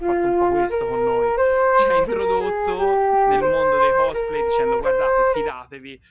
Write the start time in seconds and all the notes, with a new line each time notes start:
0.00 F4
0.69 A#4
1.37 C5
2.07 A#4
2.40 G#4
2.78 G4
3.41 C5
4.13 A#4
4.83 C5
5.33 A#4